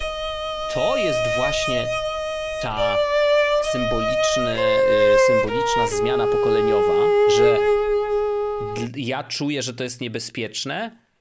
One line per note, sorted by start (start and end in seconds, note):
0.00 2.70 D#5
2.76 3.63 D5
3.63 4.54 D#5
4.56 5.47 C5
5.48 5.90 A#4
5.90 8.86 G#4